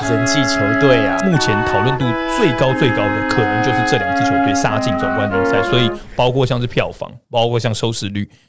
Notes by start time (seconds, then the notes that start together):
0.00 C#4 G#4 E5
1.30 D#4 F#4 A5
1.98 E4 B4 G#5
2.64 C4 D#4 G#4
3.33 F#5
3.97 C#4 F5
4.66 G#3 C4 D#5
4.99 F#4
5.29 A#3 C#4 F4 C#5
5.64 G#3 F4